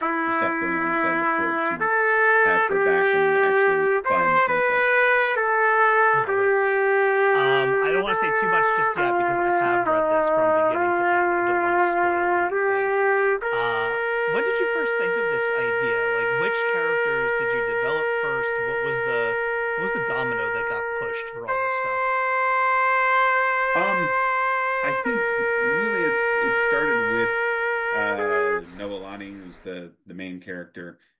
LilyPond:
\new Staff \with { instrumentName = "trumpet" } { \time 4/4 \tempo 4 = 67 e'2 a'4 g'4~ | g'8 c''8 b'4 a'4 g'4~ | g'4 a'4 f'4 dis'4 | f'2 g'4 ais'4~ |
ais'1~ | ais'1 | c''1 | ais'2.~ ais'8 gis'8 | }